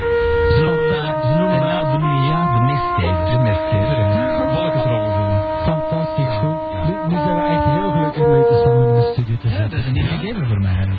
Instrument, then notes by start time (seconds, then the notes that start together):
trombone
0.00 A#4
1.02 D#4
2.01 F4
3.05 D#4
7.12 D4
8.15 A#3